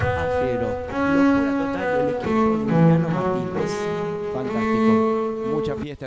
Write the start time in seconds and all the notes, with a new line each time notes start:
0.00 B3
0.90 C#4
1.78 B3
2.25 A3
2.69 E3
3.11 F#3
3.59 G#3
4.48 A3